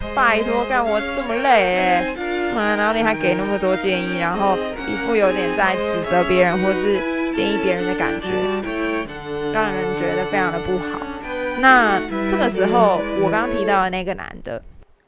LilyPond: <<
  \new Staff \with { instrumentName = "violin" } { \time 4/4 \tempo 4 = 139 dis''2 f''4 g''4 | gis''4 f''4 g''2~ | g''8 f''8 g''4 dis''4 fis''4 | gis''4 dis''4 e''4 fis''4 |
gis''4 a''4 fis''8 g''8 a''4 | g''4 fis''2.~ | fis''2 g''4 fis''4 | e''4 d''2 cis''4 | }
  \new Staff \with { instrumentName = "violin" } { \time 4/4 c''2 cis''2 | c''4 ais'2.~ | ais'2 gis'4 ais'4 | gis'4 c''4 cis''4 b'4~ |
b'4 a'2 d''4 | cis''4 a'2.~ | a'2 b'4 fis'4 | b'4 a'4 b'4. a'8 | }
  \new Staff \with { instrumentName = "viola" } { \time 4/4 gis'2. ais'4 | dis'4 f'4 dis'2~ | dis'2. cis'4 | dis'4 gis'2 fis'4 |
e'2 d'8 e'8 fis'4 | e'4 d'2.~ | d'2. dis'4 | e'4 fis'4 e'2 | }
  \new Staff \with { instrumentName = "cello" } { \time 4/4 gis2 cis'4 ais4 | c'4 d'4 dis'4 dis4 | dis'4 cis'4 c'4 ais4 | c'4 gis4 cis'4 dis'4 |
e'4 cis'4 d'4 fis8 g8 | a4 d2.~ | d4 d'8 cis'8 b4 a4 | g4 fis4 gis8 e8 a4 | }
>>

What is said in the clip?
拜托，干我这么累嘛，然后你还给那么多建议，然后一副有点在指责别人或是建议别人的感觉，让人觉得非常的不好。那这个时候，我刚刚提到的那个男的